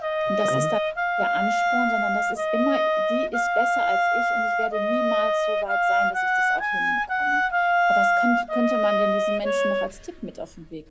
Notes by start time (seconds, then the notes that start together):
0.00 D#5
0.95 F5
2.35 D#5
3.32 F5
4.70 D#5
5.67 F5
6.13 F#5
6.59 G#5
7.08 F#5
7.51 F5
8.48 D#5
9.42 C#5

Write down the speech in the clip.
Und das ist dann der Ansporn, sondern das ist immer, die ist besser als ich und ich werde niemals so weit sein, dass ich das auch hinbekomme. Aber was könnte, könnte man denn diesen Menschen noch als Tipp mit auf den Weg